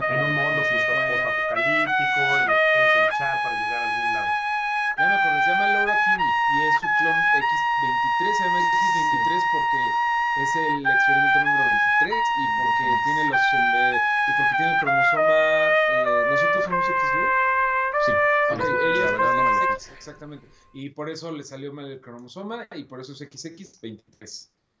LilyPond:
\new Staff \with { instrumentName = "trumpet" } { \time 4/4 \tempo 4 = 97 dis''2~ dis''8 e''8 fis''4 | dis''4 gis''2. | g''4. gis''8 ais''4 gis''4 | ais''1~ |
ais''4. g''4 gis''4 ais''8~ | ais''4. g''4 gis''4 g''8 | f''8 dis''4. d''4 c''4~ | c''4 d''4 b'4 c''4 | }